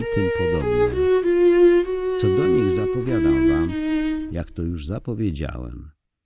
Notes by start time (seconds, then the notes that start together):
0.00 A#4
0.60 G#4
0.92 F#4
1.23 F4
1.84 F#4
3.08 E4
3.68 D#4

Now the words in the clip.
i tym podobne. Co do nich zapowiadam wam, jak to już zapowiedziałem.